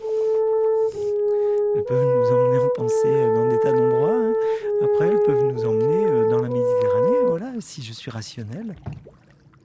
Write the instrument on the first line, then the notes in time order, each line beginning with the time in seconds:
horn
0.00 A4
0.94 G#4
1.85 B4
2.77 A4
4.61 G#4
5.54 A4
6.47 B4